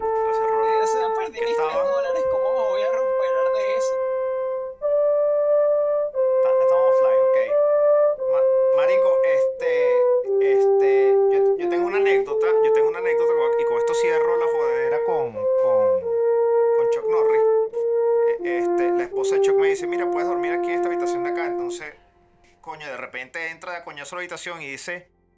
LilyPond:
\new Staff \with { instrumentName = "horn" } { \time 4/4 \tempo 4 = 88 a'2 ais'8 cis''8 c''4~ | c''2. d''4~ | d''4 c''2 d''4 | c''2 b'4 g'4~ |
g'4 f'8 g'8 a'4 ais'4~ | ais'2~ ais'8 c''4 ais'8~ | ais'4 a'4 ais'4 f'4 | g'4 f'2. | }